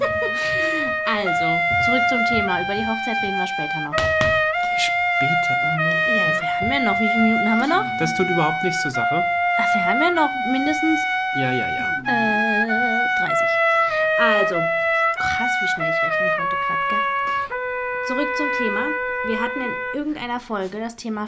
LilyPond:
\new Staff \with { instrumentName = "trumpet" } { \time 4/4 \tempo 4 = 96 dis''2 f''2 | g''2~ g''16 dis''4 f''8.~ | f''4~ f''16 dis''4 f''4.~ f''16~ | f''16 fis''2 f''4.~ f''16~ |
f''16 fis''2. gis''8.~ | gis''16 fis''4 e''4 dis''4 e''8.~ | e''16 fis''4 e''8 dis''8 cis''4.~ cis''16 | b'1 | }